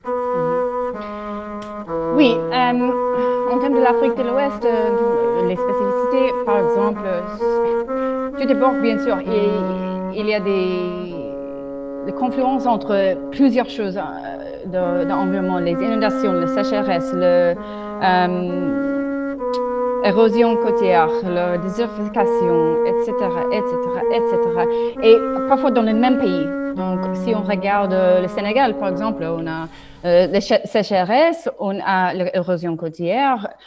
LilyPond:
\new Staff \with { instrumentName = "bassoon" } { \time 4/4 \tempo 4 = 65 b4 gis4 e4 b4 | ais8 gis8 ais4 b4 ais8 gis8 | ais8 c'8 cis'4 fis4 gis4 | cis1 |
cis'4 c'2 gis4 | cis'4 b4 ais4 gis4 | ais4 b4 ais4 c'4 | cis'4 fis4 gis4 cis4 | }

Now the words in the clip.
Mm-hmm. Oui, en termes de l'Afrique de l'Ouest, les spécificités, par exemple, tout d'abord, bien sûr, il, y a des, confluences entre plusieurs choses euh, dans l'environnement, les inondations, la sécheresse, euh, côtière, la désertification, etc., etc., etc. Et parfois dans le même pays. Donc, si on regarde le Sénégal, par exemple, on a euh, la sécheresse, on a l'érosion côtière,